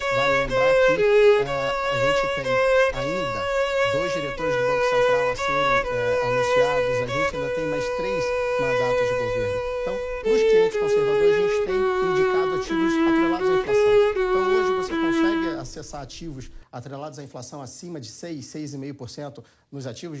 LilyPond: \new Staff \with { instrumentName = "violin" } { \time 4/4 \tempo 4 = 123 cis''4 c''4 gis'4 cis''4~ | cis''4 c''4 cis''2~ | cis''4 b'2 cis''4 | b'2~ b'8 cis''8 b'4~ |
b'1~ | b'4 a'4 gis'2 | fis'2 e'4. fis'8 | gis'4 fis'4. e'4. | }